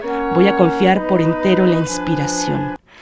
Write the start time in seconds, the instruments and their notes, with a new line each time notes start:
0.00 bassoon A#3, clarinet C#4, oboe C#5, flute F#5
0.90 bassoon B3, clarinet D#4, oboe B4, flute D#5
1.86 bassoon F3, clarinet D4, flute G#5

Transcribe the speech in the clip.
Voy a confiar por entero en la inspiración.